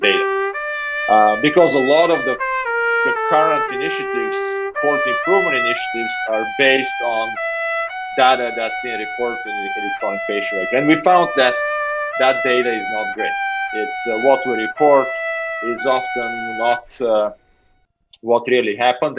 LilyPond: \new Staff \with { instrumentName = "trumpet" } { \time 4/4 \tempo 4 = 114 g'4 d''2 e''4 | d''8 c''8 ais'4 a'4 g'4~ | g'4 d''4 e''4 fis''4 | g''2 e''4 fis''4~ |
fis''2 g''4 e''4~ | e''4 d''2 e''4 | fis''4 g''4 fis''2 | e''2 fis''2 | }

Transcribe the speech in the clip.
data. Uh, because a lot of the, the current initiatives, quality improvement initiatives, are based on data that's being reported in the electronic patient record. And we found that that data is not great. It's uh, what we report is often not uh, what really happened.